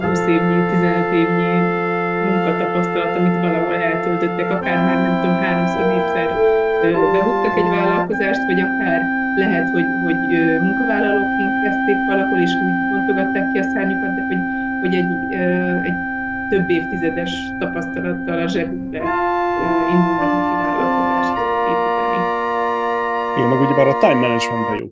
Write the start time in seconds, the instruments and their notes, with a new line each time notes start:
0.00 tuba F3, trombone A4, horn C5, trumpet F5
4.60 tuba C4, trombone E4, trumpet G5
5.75 tuba A#3
6.34 tuba A3
6.93 tuba G3, trombone F4, trumpet A5
7.51 tuba F3
8.07 tuba C4, trombone E4, trumpet G5
19.00 trombone F4, tuba F4, trumpet A5
19.61 tuba E4
20.18 tuba D4, horn D5
20.78 tuba C4
21.35 tuba A#3, trumpet A#5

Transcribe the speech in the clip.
20 évnyi, 15 évnyi munkatapasztalat, amit valahol eltöltöttek, akár már nem tudom, háromszor, négyszer bebuktak egy vállalkozást, vagy akár lehet, hogy, hogy munkavállalóként kezdték valahol, és úgy bontogatták ki a szárnyukat, de hogy, hogy egy, egy több évtizedes tapasztalattal a zsebükbe indulnak neki vállalkozást építeni. Igen, meg ugyebár a time managementben jó.